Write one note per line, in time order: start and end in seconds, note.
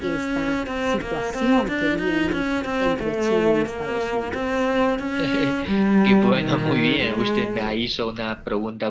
0.00 0.66 C#4
0.66 0.99 C4
1.01 1.33 A#3
1.33 1.67 C4
1.67 1.98 D4
1.98 2.32 D#4
2.32 2.64 C#4
2.64 2.98 C4
2.99 3.65 A3
3.65 4.32 A#3
4.33 4.98 C4
4.98 5.65 C#4
5.67 6.33 G3
6.33 6.99 D#3
6.99 7.65 G#3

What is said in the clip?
esta situación que viene entre China y Estados Unidos? Qué bueno, muy bien. Usted me hizo una pregunta